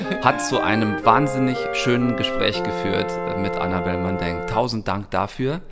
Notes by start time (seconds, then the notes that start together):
0.00 C4 G#4 D#5 G#5
0.24 D4 F4 F5
0.51 D#4 G4 D#5 G5
0.76 A#4
1.00 G#3 G#4 C5 F5
1.52 A#3 G4 C#5
1.99 C4 C5 E5
2.52 F3 A4 F5